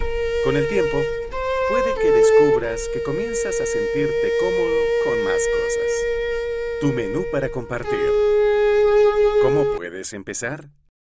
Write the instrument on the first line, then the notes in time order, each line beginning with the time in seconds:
viola
0.00 A#4
1.31 C5
1.96 A4
2.63 A#4
7.83 G#4